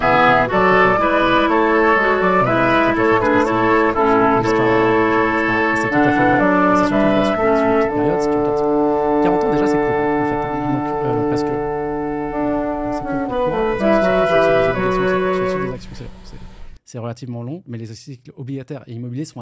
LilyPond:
<<
  \new Staff \with { instrumentName = "flute" } { \time 4/4 \tempo 4 = 122 e''4 d''2 cis''4~ | cis''8 d''8 e''4 cis''8 b'8 cis''4 | a'4 cis''2. | fis''4 d''4 e''2 |
fis''1~ | fis''1~ | fis''1 | e''2 cis''2 | }
  \new Staff \with { instrumentName = "oboe" } { \time 4/4 gis'4 a'4 b'4 a'4~ | a'4 b'4 a'8 gis'8 a'4 | e'4 a'2.~ | a'2 b'4 a'4~ |
a'1~ | a'1~ | a'2. b'4~ | b'1 | }
  \new Staff \with { instrumentName = "clarinet" } { \time 4/4 b4 fis'4 e'2 | fis'4 e'4. d'8 e'4 | cis'4 e'2. | d'2. cis'4 |
d'1~ | d'1~ | d'1 | e'8 fis'8 g'4 fis'2 | }
  \new Staff \with { instrumentName = "bassoon" } { \time 4/4 e4 fis4 gis4 a4 | gis8 fis8 gis4 a2 | a,4 a2. | d8 e8 fis4 g4 a4 |
d1~ | d1~ | d4 d'4. cis'8 b8 a8 | g8 fis8 e4 fis2 | }
>>